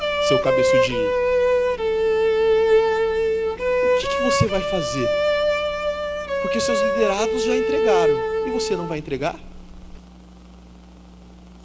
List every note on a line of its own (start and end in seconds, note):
0.00 0.44 D5
0.44 0.88 C5
0.90 1.77 B4
1.77 3.56 A4
3.58 4.02 B4
4.02 4.47 C#5
4.48 6.27 D5
6.27 7.16 C#5
7.16 8.95 A4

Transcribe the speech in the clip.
seu cabeçudinho? O que, que você vai fazer? Porque seus liderados já entregaram. E você não vai entregar?